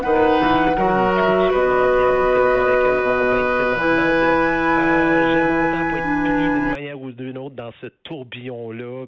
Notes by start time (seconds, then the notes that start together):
0.00 D#3 D#4 B4 F#5
0.39 E3
0.76 F#3 F#4 A#4
1.14 E5
1.50 B3 B4 D#5
3.02 B2
3.75 E3 E4 G#5
6.02 D4